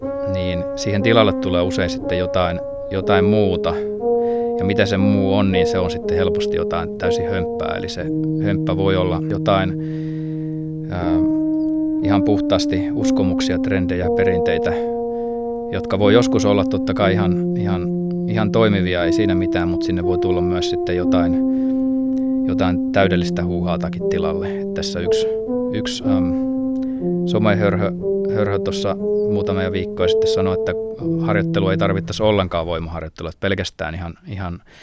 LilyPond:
\new Staff \with { instrumentName = "tuba" } { \time 4/4 \tempo 4 = 60 cis'4 c'4 cis'4 gis4 | ais4 c'8 ais8 gis4 ais4 | dis2. dis'4 | d'4 c'4 ais2 |
c'4 f2 e'4 | f'4 c'2 f4 | g4 a8 b8 c'4 f4 | g4 gis4 a4 e4 | }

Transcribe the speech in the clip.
niin siihen tilalle tulee usein sitten jotain, jotain muuta. Ja mitä se muu on, niin se on sitten helposti jotain täysin hömppää. Eli se hömppä voi olla jotain äh, ihan puhtaasti uskomuksia, trendejä, perinteitä, jotka voi joskus olla totta kai ihan, ihan, ihan toimivia, ei siinä mitään, mutta sinne voi tulla myös sitten jotain, jotain täydellistä huuhaatakin tilalle. Et tässä yksi, yksi ähm, somehörhö hörhö tuossa muutamia viikkoja sitten sanoi, että harjoittelu ei tarvittaisi ollenkaan voimaharjoittelua, että pelkästään ihan, ihan